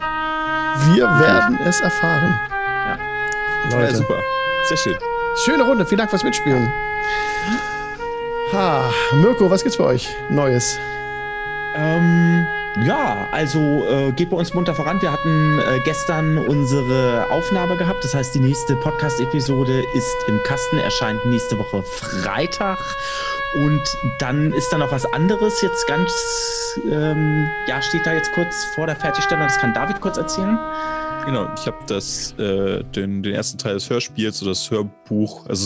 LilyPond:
\new Staff \with { instrumentName = "oboe" } { \time 4/4 \tempo 4 = 60 dis'4 f'8 gis'4 g'8 gis'4 | c''4 ais'4 gis'2 | ais'2 gis'2~ | gis'2~ gis'8 cis''4.~ |
cis''8 b'2 ais'4 b'8~ | b'2 cis''2~ | cis''8 b'8 ais'2 gis'4~ | gis'4 g'4 dis'2 | }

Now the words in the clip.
Wir werden es erfahren. Ja. Ja, Leute. super. Sehr schön. Schöne Runde, vielen Dank fürs Mitspielen. Ha, Mirko, was gibt's bei euch Neues? Ähm, ja, also äh, geht bei uns munter voran. Wir hatten äh, gestern unsere Aufnahme gehabt. Das heißt, die nächste Podcast-Episode ist im Kasten, erscheint nächste Woche Freitag. Und dann ist da noch was anderes. Jetzt ganz, ähm, ja, steht da jetzt kurz vor der Fertigstellung. Das kann David kurz erzählen. Genau, ich habe das, äh, den, den ersten Teil des Hörspiels oder das Hörbuch, also